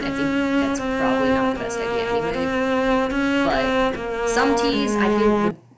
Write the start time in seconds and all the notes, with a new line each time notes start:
0.00 C#4
0.78 C4
1.56 A#3
2.34 C4
3.10 C#4
3.53 C4
3.95 A#3
4.72 G#3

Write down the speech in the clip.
I think that's probably not the best idea anyway. But some teas I feel would